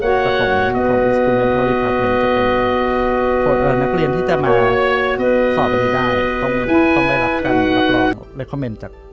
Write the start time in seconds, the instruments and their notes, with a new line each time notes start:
0.00 tuba A#3, saxophone F#4, clarinet C#5, oboe F#5
0.73 tuba B3, clarinet B4, oboe D#5
4.43 tuba A#3, oboe C#5, clarinet C#5
5.17 tuba B3, clarinet B4, oboe D#5
6.67 tuba E4, saxophone E4, oboe G#5
7.40 tuba D#4, saxophone F#4, oboe F#5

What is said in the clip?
แต่ของ ของ instrumental department จะเป็น คนเอ่อนักเรียนที่จะมาสอบอันนี้ได้ต้อง ต้องได้รับการรับรอง recommend จาก